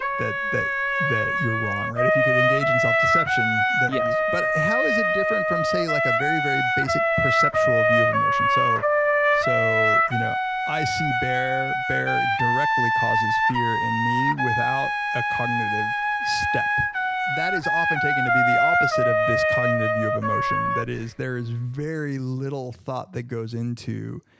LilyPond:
\new Staff \with { instrumentName = "trumpet" } { \time 4/4 \tempo 4 = 92 cis''2. dis''4 | e''4 fis''4 dis''2~ | dis''4 e''8 fis''4 e''4 dis''8~ | dis''8 cis''4 d''4 e''4 fis''8~ |
fis''2~ fis''8 g''8 a''4~ | a''8. ais''4~ ais''16 gis''2~ | gis''2 fis''4 gis''8 fis''8 | f''4 dis''2 cis''4 | }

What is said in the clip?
that that that you're wrong, right? If you could engage in self-deception, then Yes. you- but how is it different from say like a very very basic perceptual view of emotion? So so, you know, I see bear, bear directly causes fear in me without a cognitive step. That is often taken to be the opposite of this cognitive view of emotion. That is, there is very little thought that goes into,